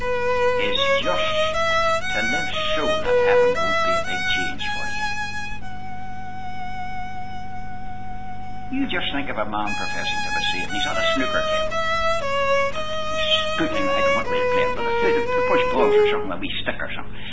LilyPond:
\new Staff \with { instrumentName = "violin" } { \time 4/4 \tempo 4 = 118 b'4. cis''8 dis''4 e''4 | fis''4 dis''4 b'4 e''4 | fis''4 gis''2 fis''4~ | fis''1~ |
fis''2. gis''4~ | gis''4 fis''8 e''8 dis''4 e''4 | cis''4 dis''2 cis''4 | b'4 ais'4 b'4 gis'4 | }